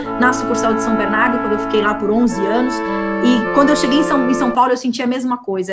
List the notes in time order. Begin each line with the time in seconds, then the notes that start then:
0.00 A2 C#4 E4 A4
2.27 A3 E4 A4 C#5
2.85 G3
3.42 F3 F4 D5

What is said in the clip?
Na sucursal de São Bernardo, quando eu fiquei lá por 11 anos. E quando eu cheguei em São, em São Paulo, eu senti a mesma coisa.